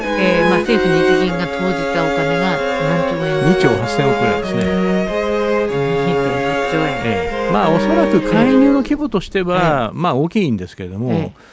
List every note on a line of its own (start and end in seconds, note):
0.00 0.65 G#3
0.00 0.35 D#4
0.00 0.65 B4
0.00 0.63 G#5
0.36 0.66 F4
0.65 1.28 D#4
0.65 1.27 F#4
0.65 1.28 C5
0.65 1.26 F#5
1.26 2.56 C#4
1.26 3.17 G#4
1.26 5.06 C#5
1.26 3.16 F5
2.56 3.16 C4
3.16 3.79 A#3
3.16 3.81 F#4
3.16 3.82 F#5
3.79 4.42 G#3
3.79 4.45 G#4
3.79 4.42 F5
4.42 5.06 F#3
4.42 5.08 A#4
4.42 5.68 D#5
5.06 5.69 G#3
5.06 6.97 G#4
5.06 5.67 C5
5.67 6.32 C#3
5.67 7.25 C#5
5.67 7.61 F5
6.32 6.64 C#4
6.65 6.96 C4
6.97 7.28 A#3
6.97 7.60 A#4
7.29 7.57 G#3
7.29 7.56 C5
7.56 8.21 G3
7.56 8.19 A#4
7.56 8.21 C#5
7.62 8.89 D#4
8.21 8.87 G#3
8.21 8.85 G#4
8.21 8.84 C5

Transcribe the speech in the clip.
えーまあ、政府日銀が投じたお金が何兆円で2兆8000億ぐらいですね。2.8兆円、ええ、まあおそらく介入の規模としては、え、まあ大きいんですけれども、